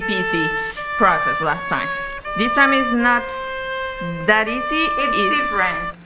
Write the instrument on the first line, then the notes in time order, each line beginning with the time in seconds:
oboe
0.00 A4
0.75 D5
1.46 C#5
2.23 D5
2.98 C5
4.45 D5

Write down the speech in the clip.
peasy process last time. This time is not that easy. It's It's- different.